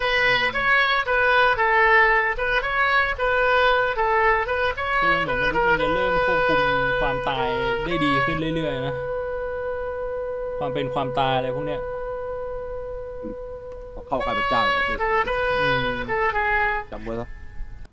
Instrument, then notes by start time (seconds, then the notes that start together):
oboe
0.00 B4
0.53 C#5
1.06 B4
1.56 A4
2.37 B4
2.62 C#5
3.18 B4
3.96 A4
4.46 B4
4.76 C#5
5.27 B4
5.53 A#4
5.78 B4
7.36 A#4
7.89 C#5
8.40 B4
14.19 C#5
14.98 A4
15.26 B4
16.08 A4
16.33 G#4